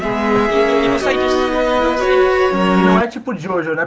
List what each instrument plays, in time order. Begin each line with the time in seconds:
0.00 cello G#3, viola B3, violin G#4 E5
0.50 cello A#3, viola C#4
1.00 cello B3, viola D#4, violin F#4 D#5
1.53 violin B4
1.78 viola E4
1.97 viola F#4, cello F#4, violin C#5
2.50 cello F#3, viola C#4, violin A#4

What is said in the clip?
E, e não sai disso. E não sai disso. E não é tipo Jojo, né?